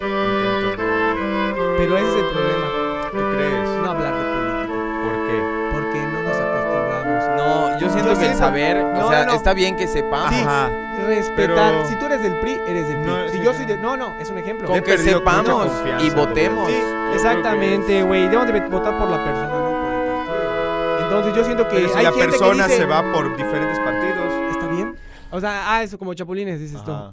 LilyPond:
<<
  \new Staff \with { instrumentName = "flute" } { \time 4/4 \tempo 4 = 77 d''4 c''2 d''4~ | d''4 e''4 cis''2 | d''4 f''4 e''8 f''16 g''16 f''4 | e''1~ |
e''2. cis''4 | e''4 cis''2 e''4 | fis''2 e''2 | dis''4 cis''4 c''4 cis''4 | }
  \new Staff \with { instrumentName = "oboe" } { \time 4/4 b'4 a'8 b'8 c''2 | b'8 a'8 b'4 a'2~ | a'2 ais'4 a'4~ | a'1~ |
a'1 | b'4 a'2 gis'4 | cis''4 b'2.~ | b'4 a'4 gis'2 | }
  \new Staff \with { instrumentName = "clarinet" } { \time 4/4 g'4 e'4 g'4 a'4 | g'4 e'2. | a4 d'2. | cis'1~ |
cis'2. fis'4 | e'1~ | e'4 dis'4 gis'2 | fis'4. e'8 dis'4 e'4 | }
  \new Staff \with { instrumentName = "bassoon" } { \time 4/4 g4 a8 g8 f8 e8 f8 d8 | g4 gis4 a2 | f8 e8 d4 g4 d4 | a1~ |
a1 | gis4 a2 cis'4 | a4 b4 e2 | b4 fis4 gis4 cis4 | }
>>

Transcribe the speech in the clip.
intento no... Pero ese es el problema, ¿Tú crees? no hablar de política. ¿Por qué? Porque no nos acostumbramos. No, yo siento Yo que el saber, No, o sea, no, no. está bien que sepamos. Sí. Ajá. Respetar. Pero- Si tú eres del PRI, eres del PRI. Si yo soy no- de... No, no, es un ejemplo. Con que sepamos y votemos. Sí, exactamente, es- güey. Debemos de votar por la persona, no por el partido, güey. Entonces yo siento que Pero si hay la gente persona que dice... se va por diferentes partidos... ¿Está bien? O sea, ah, eso como chapulines, dices Ajá.